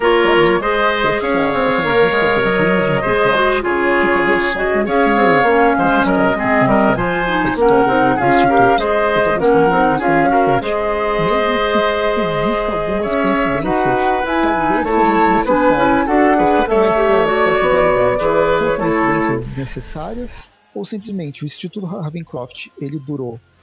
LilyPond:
<<
  \new Staff \with { instrumentName = "flute" } { \time 4/4 \tempo 4 = 99 cis''4 dis''4 f''2 | dis''2 cis''4. dis''8 | f''2 dis''4. gis''8~ | gis''8 fis''4 f''4 dis''4 fis''8~ |
fis''8 f''4 dis''2~ dis''8~ | dis''4. e''4 fis''4 gis''8~ | gis''8 a''4 gis''4 fis''4 e''8~ | e''8 d''2~ d''16 cis''4~ cis''16 | }
  \new Staff \with { instrumentName = "oboe" } { \time 4/4 ais'4 c''4 cis''2~ | cis''4 c''4 gis'2 | cis''4. c''8 ais'8 gis'8 ais'8 c''8~ | c''8 ais'4 gis'8 ais'8 c''4 ais'8~ |
ais'8 gis'8 ais'8 c''2~ c''8~ | c''4. cis''4 b'4.~ | b'8 cis''4 b'4 a'8 b'8 cis''8~ | cis''2 b'4 a'4 | }
  \new Staff \with { instrumentName = "clarinet" } { \time 4/4 f'4 gis'2 ais'4~ | ais'4 gis'8 fis'8 f'4. fis'8 | gis'4 cis'4. c'4 f'8 | dis'8 cis'8 dis'8 f'8 g'8 gis'4 cis'8 |
dis'8 f'8 fis'8 gis'2~ gis'8~ | gis'2~ gis'8 fis'4 e'8 | dis'8 e'4 d'8 e'8 fis'8 gis'8 a'8 | g'8 fis'4. gis'4 e'4 | }
  \new Staff \with { instrumentName = "bassoon" } { \time 4/4 ais4 gis4 cis'8 c'8 ais8 gis8 | fis4 gis4 cis2 | cis'8 c'8 ais8 gis8 fis8 gis8 g8 f8~ | f8 ais8 c'8 cis'4 gis4 ais8 |
c'8 cis'4 gis2~ gis8~ | gis4. cis'4 dis'4 e'8~ | e'8 a4 b8 cis'8 d'4 a8~ | a4 b4 e4 a4 | }
>>